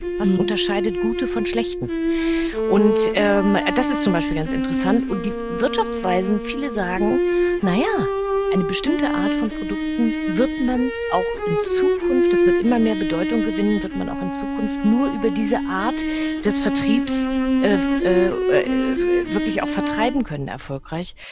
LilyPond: \new Staff \with { instrumentName = "viola" } { \time 4/4 \tempo 4 = 95 f'2. e'4 | a4 d'2 c'4 | ais2. f'4 | g'2 d'4 dis'4~ |
dis'4 ais'4 gis'8 fis'8 f'4 | dis'2 cis'2~ | cis'4 dis'4 cis'4 c'4 | cis'8 f'8 fis'8 c'8 f'8 dis'8 d'4 | }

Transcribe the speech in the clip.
was mhm. unterscheidet gute von schlechten? Und ähm, das ist zum Beispiel ganz interessant. Und die Wirtschaftsweisen, viele sagen, naja, eine bestimmte Art von Produkten wird man auch in Zukunft, das wird immer mehr Bedeutung gewinnen, wird man auch in Zukunft nur über diese Art des Vertriebs äh, äh, äh, wirklich auch vertreiben können erfolgreich.